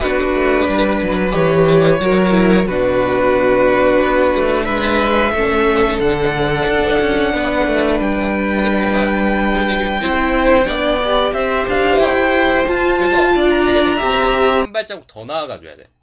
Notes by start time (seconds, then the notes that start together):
0.00 B3 D4 F#4 B4
0.34 A3
0.66 G3 B4
1.02 F#3
1.31 E3 G4 C#5
2.00 F#3 F#4 A#4
2.30 E4
2.67 B2 D4 F#4 B4
4.01 B3
4.35 A3
4.65 G#3 B4 E5
5.32 A3 C#4 A4
5.99 D3 D4 F#5
6.65 D4
7.00 C#4
7.33 B3 B4
7.67 A3
8.00 G3 G5
10.01 C4 E4 C5
10.64 B3 D4 D5
11.03 G4
11.32 C4 C5 E5
11.68 D4 F5
11.98 E4 G5
12.65 F4 A5
13.34 D4 D5
13.49 A#5
13.96 C4 G4 E5